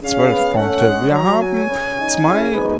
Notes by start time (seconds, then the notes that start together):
0.00 C#4 G#4 F5
0.29 B3
0.56 A3 C#5 F#5
0.85 G#3
1.10 F#3 F#4 A#5
1.41 G#5
1.66 C#3 C#4
1.98 D#4
2.22 C#4 E4 G#4
2.51 B3 D#4